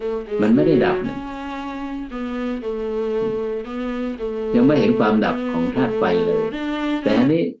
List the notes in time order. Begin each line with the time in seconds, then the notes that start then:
0.00 A3
0.27 G#3
0.52 F#3
1.04 C#4
2.10 B3
2.62 A3
3.65 B3
4.18 A3
5.22 B3
5.74 A3
6.52 D4
7.02 C#4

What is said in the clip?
มันไม่ได้ดับเนี่ยยังไม่เห็นความดับของธาตุไฟเลยแต่อันนี้